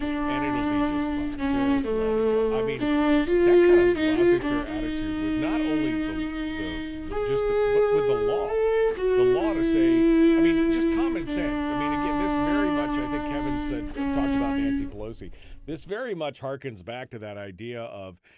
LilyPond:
\new Staff \with { instrumentName = "viola" } { \time 4/4 \tempo 4 = 129 d'2. cis'4 | a2 d'4 f'4~ | f'8 dis'8 f'8 d'8 dis'2~ | dis'2.~ dis'16 gis'8.~ |
gis'2~ gis'16 a'4 fis'8.~ | fis'16 e'2.~ e'8.~ | e'16 d'2.~ d'8.~ | d'2 cis'2 | }